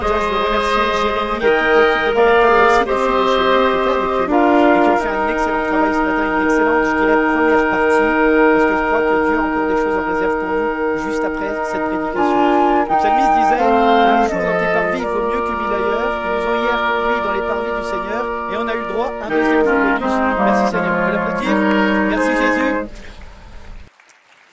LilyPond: <<
  \new Staff \with { instrumentName = "flute" } { \time 4/4 \tempo 4 = 84 dis''2 g''4 f''4 | dis''2 f''4 g''4~ | g''1~ | g''1~ |
g''4 gis''4 g''4 f''4 | dis''4 d''2.~ | d''2. ais'4 | c''4 cis''2 c''4 | }
  \new Staff \with { instrumentName = "oboe" } { \time 4/4 c''2 dis''4 d''4 | c''2 ais'2~ | ais'1~ | ais'1~ |
ais'2. c''4 | a'4 ais'2.~ | ais'2. g'8 f'8 | dis'4 f'4 ais'4 gis'4 | }
  \new Staff \with { instrumentName = "clarinet" } { \time 4/4 gis'2 ais'4. gis'8 | g'2 f'4 dis'4~ | dis'1~ | dis'1~ |
dis'4 f'4 dis'4 c'4 | f'1~ | f'2. dis'8 cis'8 | c'8 ais8 gis4 dis'2 | }
  \new Staff \with { instrumentName = "bassoon" } { \time 4/4 gis2 dis4 ais4 | c'2 d'4 dis'4~ | dis'4 dis2.~ | dis1 |
dis'4 d'4 dis'4 a4 | f4 ais2.~ | ais2. dis4 | gis8 g8 f4 g4 gis4 | }
>>